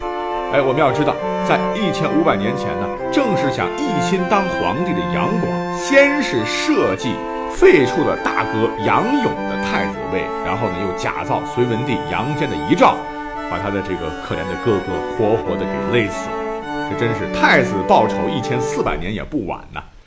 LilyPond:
<<
  \new Staff \with { instrumentName = "violin" } { \time 4/4 \tempo 4 = 101 d''1~ | d''4 c''4 f''4 g''4 | a''1~ | a''8. g''2 fis''4 g''16~ |
g''8. e''2 fis''4~ fis''16~ | fis''2~ fis''8 e''8 fis''4~ | fis''2 e''2 | fis''8 e''8 d''4 b'4 a'4 | }
  \new Staff \with { instrumentName = "flute" } { \time 4/4 a'4 ais'4 c''2 | b'4 g'4 a'4 c''4~ | c''2~ c''8. d''4 a'16~ | a'8. g'4 a'2 b'16~ |
b'8. a'2.~ a'16~ | a'1 | cis''4 fis'4 b'4 a'4~ | a'2~ a'8 g'4 fis'8 | }
  \new Staff \with { instrumentName = "saxophone" } { \time 4/4 f'4. g'8 a'4 g'4 | f'4 e'4 f'4. e'8 | f'2.~ f'8. e'16~ | e'8. d'4 e'4 d'4~ d'16~ |
d'8. cis'2 d'4~ d'16~ | d'1 | cis'4 d'2 cis'4 | d'8 cis'8 d'2. | }
  \new Staff \with { instrumentName = "cello" } { \time 4/4 d'8 c'8 ais4 fis4 g4~ | g4 c4 a8 f8 c'4 | f4.~ f16 f'4 d'4 c'16~ | c'8. b4 cis'4 d'4 g16~ |
g8. a2 d4~ d16~ | d2 d'4. cis'8 | b8 ais8 b8 a8 g4 a4 | d4 fis4 g4 d4 | }
>>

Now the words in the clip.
哎，我们要知道，在一千五百年前呢，正是想一心当皇帝的杨广，先是设计。废黜了大哥杨勇的太子位，然后呢，又假造隋文帝杨坚的遗诏，把他的这个可怜的哥哥活活的给勒死了。这真是太子报仇一千四百年也不晚呐。